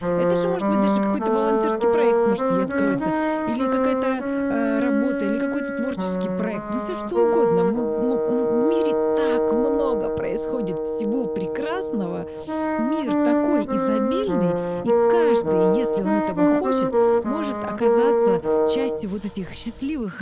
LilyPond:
\new Staff \with { instrumentName = "bassoon" } { \time 4/4 \tempo 4 = 101 f4 g4 a4 ais4 | c'8 cis'8 dis'4 c'4 cis'4~ | cis'2 fis4 gis4 | ais4 dis2.~ |
dis1~ | dis4 dis'4 d'4 c'4 | f4 ais4 dis4 dis'8 d'8 | c'8 ais8 gis4 ais4 dis4 | }